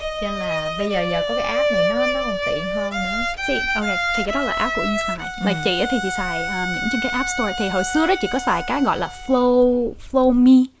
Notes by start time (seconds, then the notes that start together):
0.00 D#5
0.89 D5
2.91 F5
3.36 G5
3.82 F5
4.28 E5
5.19 F#5